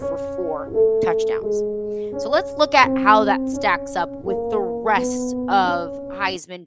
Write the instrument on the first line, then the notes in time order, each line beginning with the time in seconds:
tuba
0.00 C#4
0.73 A3
1.41 G#3
2.12 C#4
2.83 C4
3.53 C#4
4.26 A#3
4.95 B3
5.64 C#4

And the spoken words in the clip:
for four touchdowns. So let's look at how that stacks up with the rest of Heisman